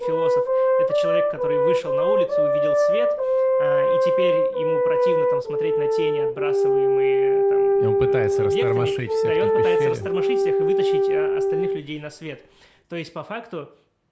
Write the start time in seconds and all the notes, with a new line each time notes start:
0.00 B4
0.45 C5
0.88 D5
1.37 B4
1.83 C5
2.28 D5
3.18 C5
4.52 B4
5.45 A4
6.36 G4
9.06 A4
10.00 G4